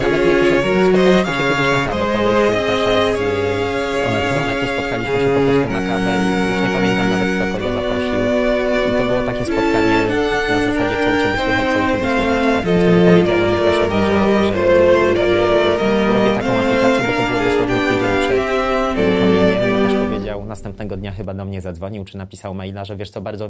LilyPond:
<<
  \new Staff \with { instrumentName = "violin" } { \time 4/4 \tempo 4 = 95 cis''4. dis''8 f''4 dis''4~ | dis''4 f''2.~ | f''4 fis''2. | d''2. a''4 |
fis''4 g''2 f''4 | dis''4 d''4 dis''4 c''4 | d''4 dis''4 f''2 | g''8 f''8 e''4 d''2 | }
  \new Staff \with { instrumentName = "violin" } { \time 4/4 gis'4 ais'8 c''8 cis''4 c''4 | dis''4 cis''2. | gis'4 ais'2. | fis'2. a'4~ |
a'4 ais'4 c''2 | a'4 ais'2 c''4 | ais'2 c''4 ais'8 gis'8 | g'2 a'4 g'4 | }
  \new Staff \with { instrumentName = "viola" } { \time 4/4 f'4 fis'4 gis'2~ | gis'1 | cis'1 | b2. e'4 |
d'2 dis'4 c'4 | f'2 g'4 f'4~ | f'4 ais4 c'4 d'4~ | d'4 c'2 b4 | }
  \new Staff \with { instrumentName = "cello" } { \time 4/4 cis'4 fis4 cis4 gis4 | c'4 cis'2. | cis4 fis2. | b2. cis'4 |
d'2 c'4 a4 | f4 ais8 a8 g4 a4 | ais8 a8 g4 a4 ais4 | b4 c'4 fis4 g4 | }
>>